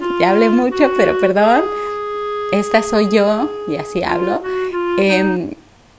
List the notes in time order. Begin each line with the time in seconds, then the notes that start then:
0.00 F4
0.69 F#4
1.34 G#4
4.05 F4
4.40 F#4
4.70 F4
5.05 D#4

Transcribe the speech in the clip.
ya hablé mucho, pero perdón, esta soy yo y así hablo. Em,